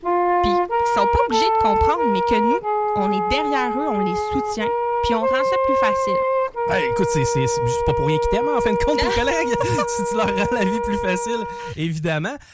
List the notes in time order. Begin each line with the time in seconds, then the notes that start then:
0.02 F4
0.68 A#4
1.28 A4
1.95 A#4
2.60 G#4
4.58 A#4
5.19 C5
6.54 A#4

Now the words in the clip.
puis ils sont pas obligés de comprendre, mais que nous, on est derrière eux, on les soutient, puis on rend ça plus facile. Ben, écoute, c'est pas pour rien qu'ils t'aiment, en fin de compte, tes collègues, si tu leur rends la vie plus facile, évidemment.